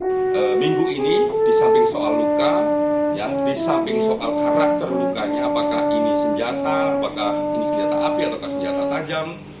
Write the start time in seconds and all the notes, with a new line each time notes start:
0.00 F#4
0.96 G#4
1.30 A4
1.92 D4
3.24 C#4
3.55 E4
3.86 A3
4.21 D4
4.83 C#4
5.17 D4
6.45 C#4
7.10 D4
8.39 C#4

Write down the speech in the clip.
E, minggu ini di samping soal luka, ya, di samping soal karakter lukanya, apakah ini senjata, apakah ini senjata api ataukah senjata tajam,